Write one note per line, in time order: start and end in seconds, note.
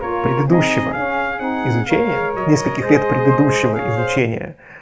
0.00 0.47 A#3
0.00 0.47 F4
0.00 0.47 A#4
0.00 0.48 C#5
0.47 0.93 C4
0.47 0.94 D#4
0.47 1.87 G#4
0.47 0.92 D#5
0.92 1.39 C#4
0.92 1.39 F5
1.39 1.85 C4
1.39 1.85 D#4
1.39 1.85 F#5
1.85 2.11 A#3
1.85 2.81 A#4
1.85 2.82 C#5
1.85 2.32 F5
2.11 2.34 G#3
2.34 2.80 F#3
2.34 3.74 D#5
2.80 3.73 G#3
2.80 4.19 G#4
2.80 3.75 C5
3.74 4.19 C#4
3.74 3.97 C#5
3.74 4.19 F5
3.97 4.19 C5